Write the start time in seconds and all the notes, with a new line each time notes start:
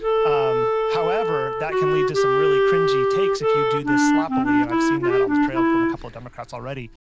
0.00 A4
1.69 F#4
2.12 G4
3.40 A4
3.82 D4
4.27 C4
4.44 D4
4.67 E4
5.00 F4
5.09 G4
5.27 D4
5.52 E4